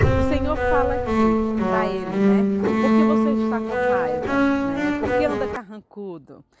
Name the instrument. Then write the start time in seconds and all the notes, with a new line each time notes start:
double bass
0.02 C4
0.55 B3
1.06 A3
1.59 F#3
2.10 G3
2.66 A3
3.70 B3
4.26 C#4
4.76 D4
5.06 B3
5.28 G#3